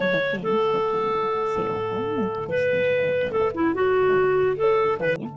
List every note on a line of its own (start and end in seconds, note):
0.00 0.40 C#5
0.43 2.49 A4
2.49 3.31 B4
3.31 3.52 A4
3.54 3.74 E4
3.74 4.56 F#4
4.56 4.97 A4
4.99 5.16 B4